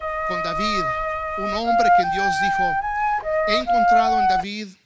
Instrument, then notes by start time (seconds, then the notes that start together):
flute
0.00 D#5
1.63 F5
2.02 G5
2.81 G#5
3.22 D#5
3.66 F5
4.01 F#5